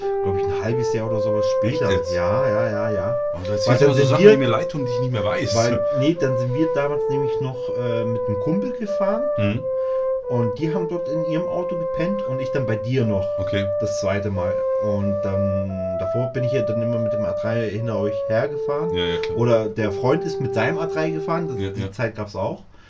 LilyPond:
\new Staff \with { instrumentName = "horn" } { \time 4/4 \tempo 4 = 88 g'4 a'8 c''4 b'8 c''4 | d''4 c''2 b'8 c''8 | d''4 c''8 b'8 a'4 b'4~ | b'4 d''4 c''4 b'8 a'8 |
c''2. d''4~ | d''4 c''4 d''4 e''4 | d''2 cis''4 a'4~ | a'4 g'2. | }